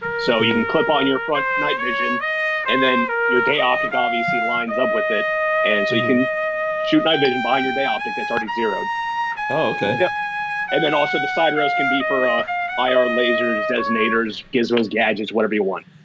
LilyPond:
\new Staff \with { instrumentName = "trumpet" } { \time 4/4 \tempo 4 = 135 ais'2. c''4 | cis''4 dis''4 c''4 ais'4 | dis''8. f''4.~ f''16 dis''4.~ | dis''1 |
g''2 gis''4 ais''4~ | ais''4 gis''2. | fis''2 f''4 dis''4 | f''8 fis''8 dis''2 cis''4 | }